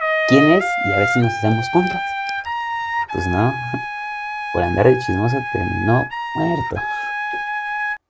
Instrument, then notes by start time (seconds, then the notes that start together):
trumpet
0.00 D#5
0.60 F5
1.22 G5
2.44 A#5
3.08 G#5
6.10 A#5
6.75 G#5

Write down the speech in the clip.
quién es y a ver si nos hacemos compas. Pues no, por andar de chismoso terminó muerto.